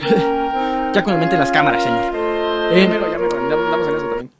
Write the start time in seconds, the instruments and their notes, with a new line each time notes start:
0.00 bassoon A#3, clarinet C#4, oboe A#4, flute G5
0.52 bassoon C4, clarinet D#4
1.05 bassoon C#4, clarinet F4, oboe G#4, flute F5
1.59 oboe A#4
2.11 bassoon A3, oboe C5, flute D#5
3.14 bassoon A#3, oboe A#4, flute C#5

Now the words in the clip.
ya con el mente en las cámaras, señor. Ya Eh, mero, ya mero, andam- andamos en eso también.